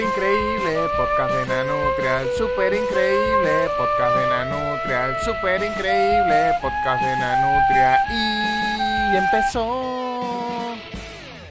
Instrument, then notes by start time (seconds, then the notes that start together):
flute
0.00 C5
0.73 D5
1.47 C5
2.21 B4
2.92 C5
3.65 D5
4.37 E5
5.85 F5
6.59 G#5
7.31 G5
8.03 G#5
8.77 G5